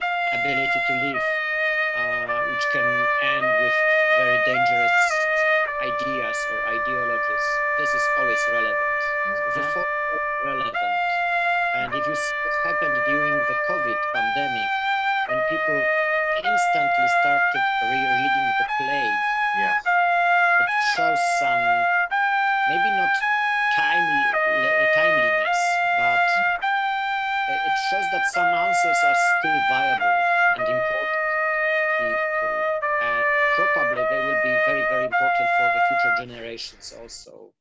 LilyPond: \new Staff \with { instrumentName = "trumpet" } { \time 4/4 \tempo 4 = 53 f''4 dis''4 d''4 dis''4 | f''8 dis''8 d''2.~ | d''4. f''4 d''4.~ | d''8 g''4 dis''4 f''4 g''8~ |
g''8 gis''4 f''8. gis''16 f''4 g''8~ | g''8 gis''4 dis''4 f''4 g''8~ | g''4 f''4 g''8 f''8 dis''4~ | dis''4 d''4 dis''4 f''4 | }